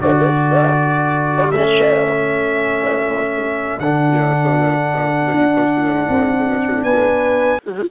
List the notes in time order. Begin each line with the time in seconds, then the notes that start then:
0.00 D3 F#4 A4 D5
1.51 A3 C#4 E5
3.79 D3 D4 F#5
5.31 D4
6.08 C4
6.83 B3 B4 G#5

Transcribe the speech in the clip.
on this uh, on this show. That's So, awesome. Uh, yeah, I saw that uh, that you posted that online, but that's really great. mhm.